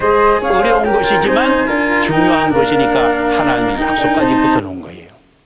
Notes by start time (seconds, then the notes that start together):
0.00 G#3 G#4 C5 D#5
0.40 C#4 C#5 F5
0.60 C5
0.84 G4 A#4 G5
1.03 F4
1.23 C4 D#4 C5 G#5
1.67 D4 F4 A#4
2.09 D#4 G5
2.49 A#3 D4 F5
3.76 D#4 G5
3.97 D4
4.18 C4 C5 A5